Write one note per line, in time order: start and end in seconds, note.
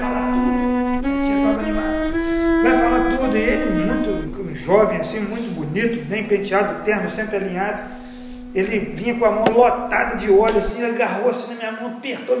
0.00 1.03 B3
1.03 1.56 C#4
1.61 2.12 D#4
2.12 3.19 E4
3.21 4.25 D#4
4.25 10.68 B3